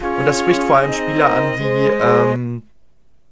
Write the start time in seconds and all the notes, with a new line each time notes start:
0.00 C#4 F4 G#4 C#5
0.78 C4 D#4 D#5
1.17 A#4
1.58 G#3 G#4 C5